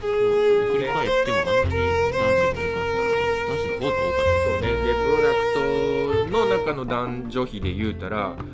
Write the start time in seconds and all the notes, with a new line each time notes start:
0.00 G#4
0.85 A#4
1.05 C5
1.25 C#5
1.45 C5
1.70 A#4
2.12 C5
2.54 A#4
3.82 C5
4.61 A#4
6.07 A4
6.31 A#4